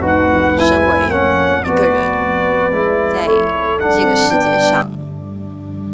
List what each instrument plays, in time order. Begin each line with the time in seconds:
0.00 tuba D#4, trombone F#4, horn B4
0.06 trumpet F#5
0.57 tuba E4, trombone E4, trumpet G#5
1.07 tuba A#3, trombone C#4, horn C#5, trumpet F#5
1.63 tuba B3, trombone F#4, horn B4, trumpet D5
2.71 tuba G#3, trombone E4
3.24 tuba A3, horn A4, trumpet C#5
3.79 trombone D4, tuba D4, trumpet F#5
4.01 tuba C4
4.30 tuba B3, horn D5, trumpet G5